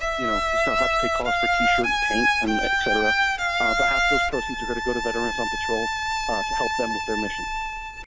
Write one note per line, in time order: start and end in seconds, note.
0.00 1.24 E5
1.24 1.83 F5
1.83 2.45 G#5
2.47 3.38 G5
3.38 4.30 F5
4.32 8.03 A5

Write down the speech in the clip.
you know, you still have to pay costs for T-shirt and paint and et cetera uh, but half those proceeds are going to go to Veterans on Patrol uh, to help them with their mission.